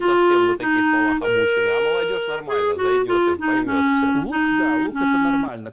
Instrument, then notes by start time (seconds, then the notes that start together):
clarinet
0.00 F4
0.59 D#4
1.21 A#4
2.46 G#4
2.75 F#4
3.06 F4
3.38 D#4
3.64 C#4
4.29 D#4
4.91 C#4